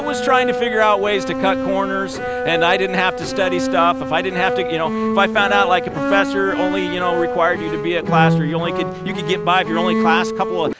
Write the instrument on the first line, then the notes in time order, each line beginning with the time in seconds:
double bass
0.00 B3
1.08 C4
2.16 B3
3.24 C4
4.31 B3
4.84 A3
5.38 B3
5.92 C#4
6.45 D4
6.99 B3
7.54 G#3
8.06 E3
8.61 F#3
9.12 G#3
9.65 A3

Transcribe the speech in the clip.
was trying to figure out ways to cut corners, and I didn't have to study stuff. If I didn't have to, you know, if I found out, like, a professor only, you know, required you to be at class, or you only could, you could get by if you're only class a couple of